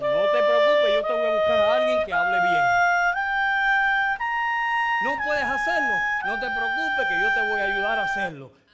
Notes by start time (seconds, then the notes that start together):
0.00 D5
1.02 D#5
2.10 F5
3.13 G5
4.18 A#5
5.18 G#5
6.22 G5